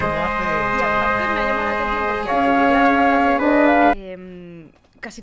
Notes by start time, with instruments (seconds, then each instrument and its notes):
0.00 bassoon G#3, cello G#4, trumpet C5, flute D#5
2.26 bassoon C#4, trumpet C#5, flute F5
3.38 bassoon D4, trumpet B4, flute D#5
3.66 flute F5